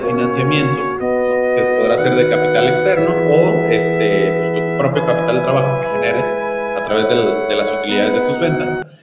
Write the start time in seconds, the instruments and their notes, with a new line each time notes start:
0.00 tuba A#3, trombone C#4, horn F#4, trumpet C#5
0.97 trombone B3, tuba B3, trumpet D#5
1.96 tuba D#3, trumpet F#5
2.96 tuba E3, horn G#4, trumpet E5
4.91 trombone E4, horn B4, trumpet G#5
5.43 tuba F#3
5.90 tuba G#3
6.88 tuba A3, horn C#5, trumpet F#5
7.86 tuba B3, trombone D#4, horn B4
8.37 horn F#4